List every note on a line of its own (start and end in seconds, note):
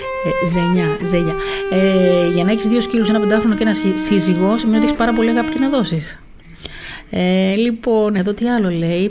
0.00 0.50 C5
0.52 0.75 A#4
0.75 1.00 G#4
1.01 2.99 G4
2.99 3.48 G#4
3.50 4.71 D#4
4.71 4.96 D4
4.98 5.97 D#4